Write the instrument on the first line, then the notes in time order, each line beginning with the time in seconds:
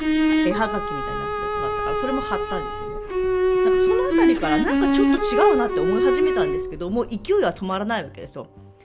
viola
0.00 D#4
0.50 G#4
3.10 F#4
4.10 E4
4.42 D#4
4.67 C#4
5.17 G#4
5.68 F#4